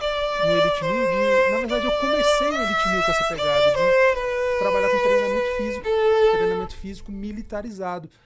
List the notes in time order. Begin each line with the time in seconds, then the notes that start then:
0.00 D5
0.81 C5
1.69 D5
2.50 E5
3.37 D5
3.75 C5
4.14 B4
5.83 A4